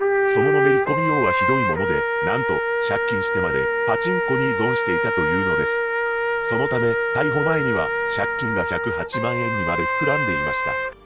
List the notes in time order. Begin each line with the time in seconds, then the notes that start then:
0.00 G4
0.85 C5
1.75 A#4
9.12 C5